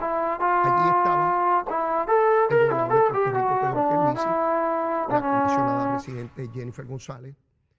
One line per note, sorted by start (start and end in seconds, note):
0.00 0.40 E4
0.40 1.65 F4
1.69 2.07 E4
2.07 2.49 A4
2.50 2.70 A#4
2.70 2.89 E4
2.89 3.10 A4
3.13 3.34 G4
3.34 3.74 F#4
3.74 4.15 D4
4.15 5.08 E4
5.10 5.20 D4
5.20 6.04 C#4